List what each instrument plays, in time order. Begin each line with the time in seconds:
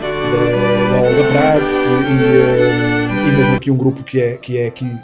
0.00 cello D3, viola D4, violin F#4 D5
0.51 cello G3, violin B4
1.02 cello A3, viola C4, violin A4 F#5
1.52 cello B3, viola D4, violin G4 G5
2.03 viola A3, cello C#4, violin A4
2.56 viola D4, cello D4, violin F#5
3.08 cello G3, violin B4 G5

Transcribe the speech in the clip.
da, da Olga Prats e, um, e mesmo aqui um grupo que é, que é aqui